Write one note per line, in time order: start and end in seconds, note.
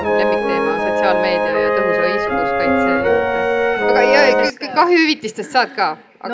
0.00 2.25 G#3
0.00 0.40 D#4
0.00 0.41 C5
0.00 1.53 G#5
0.40 0.76 C#4
0.40 0.78 A#4
0.76 1.51 D#4
0.76 2.25 C5
1.53 3.02 G#4
1.53 2.28 D#5
2.25 2.64 C#4
2.25 3.75 C#5
2.25 3.03 F5
2.64 3.02 C4
3.02 3.76 A#3
3.02 3.77 A#4
3.02 4.50 F#5
3.76 4.50 G#3
3.76 4.50 D#4
3.76 4.50 C5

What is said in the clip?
lemmikteema sotsiaalmeedia ja tõhusa õiguskaitse juurde. aga ja kahjuhüvitistest saad ka aga...?